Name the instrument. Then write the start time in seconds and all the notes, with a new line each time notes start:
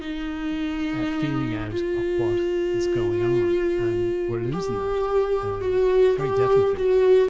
viola
0.00 D#4
1.71 F4
4.52 G4
5.60 F#4
6.18 G4
6.76 F#4